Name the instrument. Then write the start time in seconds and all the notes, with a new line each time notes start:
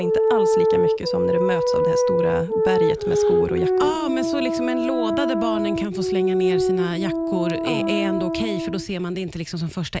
horn
0.00 A4
1.01 B4
2.48 A4
2.97 G#4
3.47 F#4
3.94 E4
5.91 F#4
6.91 E4